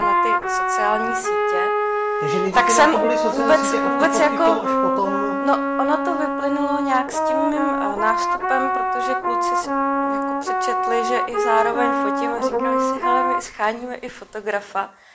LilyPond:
\new Staff \with { instrumentName = "trombone" } { \time 4/4 \tempo 4 = 143 f'4 fis'2 gis'4~ | gis'2 f'4 dis'4 | cis'2. c'4 | cis'1~ |
cis'4 dis'4 cis'4 f'4 | fis'2 f'4 cis'4~ | cis'4 fis'2 gis'4 | cis'4. c'16 ais16 c'4 f'4 | }